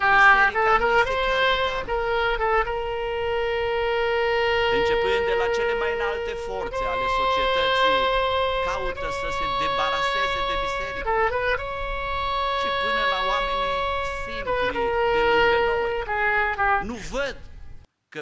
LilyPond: \new Staff \with { instrumentName = "oboe" } { \time 4/4 \tempo 4 = 114 g'4 a'8 ais'8 c''4. ais'8~ | ais'8 a'8 ais'2.~ | ais'1~ | ais'8. c''2.~ c''16~ |
c''4 cis''2.~ | cis''4 a'8 b'8 cis''2~ | cis''2.~ cis''8 b'8 | ais'2~ ais'8 gis'4 g'8 | }